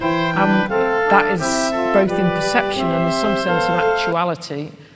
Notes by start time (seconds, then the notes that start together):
0.00 E3 E4 C5 G5
0.34 D4 B4
0.67 A3 C4 A4 F5
1.03 D4
1.38 C4 E4 G4 E5
1.71 F4 A4
2.05 F3 G4 B4 D5
2.39 G3
2.75 C4 C5 E5
3.45 B3 A4 F5
3.79 A3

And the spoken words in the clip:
um, that is both in perception and in some sense in actuality